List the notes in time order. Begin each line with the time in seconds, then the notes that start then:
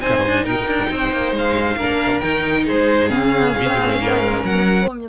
0.00 C4 D#4 C5 G#5
0.27 D4
0.44 D#4 A#4 G5
0.67 D4
0.90 C4 C5
1.12 A#3
1.31 G#3 F5
1.76 A#3 D4 A#4
2.20 D#3 D#4 G5
2.66 G#3 G#4 C5
3.09 C#3 C#4 F5
3.58 C#4
3.80 C4
3.99 A#3 A#4
4.20 G#3
4.44 F#3 F#5